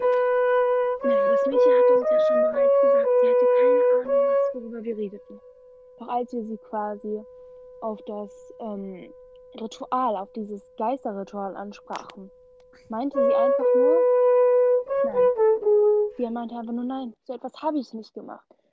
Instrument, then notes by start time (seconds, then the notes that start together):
horn
0.00 B4
1.00 C#5
1.52 B4
2.02 D#5
2.53 C#5
3.03 B4
4.05 C#5
4.53 B4
13.13 C#5
13.59 B4
14.86 C#5
15.13 B4
15.36 A4
15.62 G#4